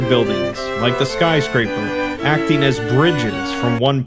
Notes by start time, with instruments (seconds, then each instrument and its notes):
0.00 cello C3, viola E4, violin G4 C5
0.25 viola F4, violin D5
0.54 cello C4, viola G4, violin C5 E5
0.80 cello B3
1.07 cello A3, viola A4, violin F#5
1.63 cello B3, viola D4, violin B4 G5
2.16 cello C#4, viola E4, violin A4 E5
2.73 cello D4, viola D4, violin F#5
2.99 violin B4
3.27 cello A#3, viola C#4, violin C#5